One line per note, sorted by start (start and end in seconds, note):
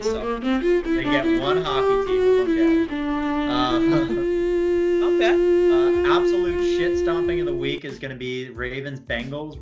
0.00 0.20 A3
0.22 0.42 A#3
0.42 0.61 C4
0.61 0.82 F4
0.85 1.03 E4
1.03 1.23 D4
1.23 1.42 E4
1.42 1.62 F#4
1.66 2.06 G4
2.06 2.46 F#4
2.46 2.87 E4
2.89 3.69 D4
3.69 4.08 E4
4.08 7.78 F4